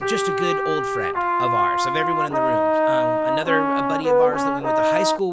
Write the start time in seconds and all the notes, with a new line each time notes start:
0.00 G4
1.14 F4
2.32 D#4
3.45 C#4
4.03 B3
4.34 C#4
4.63 D#4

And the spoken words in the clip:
just a good old friend of ours, of everyone in the room. Um, another a buddy of ours that we went to high school